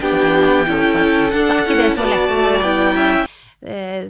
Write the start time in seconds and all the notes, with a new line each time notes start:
0.00 B3 D4 G4 G5
0.64 C#4 E4 A4
1.30 D4 F#5
1.65 C#4 E4
1.96 B3 F#4 D5 A5
2.28 A3
2.61 B3 E4 G5
2.95 C#4 E5